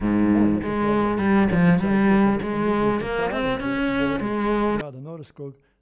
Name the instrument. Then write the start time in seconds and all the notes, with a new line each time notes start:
cello
0.00 G#2
0.63 G#3
1.18 G3
1.51 F3
1.79 G3
2.42 G#3
3.00 A#3
3.31 C4
3.60 C#4
4.20 G#3